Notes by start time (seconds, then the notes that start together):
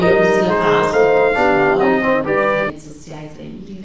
0.00 G3 D#4 A#4 D#5
0.46 G#3 G#4 C5
0.78 A#4
0.92 A3 C5 F5
1.34 B3 D4 G4
1.79 C4 D#4 D#5
2.02 C4 C5
2.24 G3 G4 B4 D5